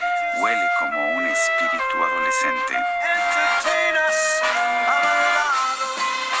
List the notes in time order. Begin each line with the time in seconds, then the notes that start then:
0.00 F5
0.91 E5
1.79 C5
2.72 F5
3.64 D#5
4.52 F5